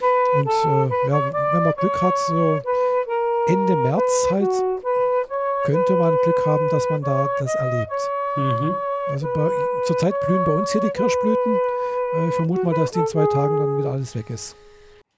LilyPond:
\new Staff \with { instrumentName = "saxophone" } { \time 4/4 \tempo 4 = 137 b'4 a'4 b'8 cis''8 d''4 | cis''2 b'4 ais'4~ | ais'4 b'4 fis'4 b'4 | cis''4 b'2. |
cis''4 dis''4 cis''2~ | cis''4 b'2 cis''4~ | cis''4 b'2.~ | b'8 fis'8 b'8 a'8 gis'2 | }